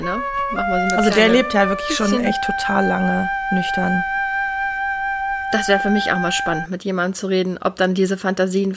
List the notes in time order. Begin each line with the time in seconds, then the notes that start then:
0.02 C#5
0.55 F5
1.10 D5
2.23 G5